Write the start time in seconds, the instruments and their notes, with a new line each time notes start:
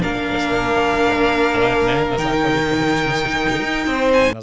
0.00 cello A#3, viola D4, violin A#4 F5
2.17 cello D#3, viola D#4, violin G5
3.48 cello D#4
3.86 cello C4, violin C5
4.12 violin G#5